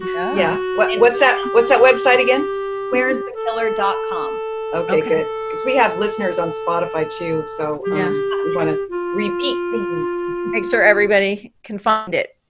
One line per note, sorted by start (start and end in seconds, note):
0.00 1.09 F#4
1.09 3.31 G4
3.33 7.77 A4
7.81 8.88 G4
8.88 11.10 F4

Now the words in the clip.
yeah. Yeah. What, what's that? What's that website again? Where'sthekiller.com. Okay, Okay. good. Because we have listeners on Spotify too, so um, Yeah. we want to repeat things. Make sure everybody can find it.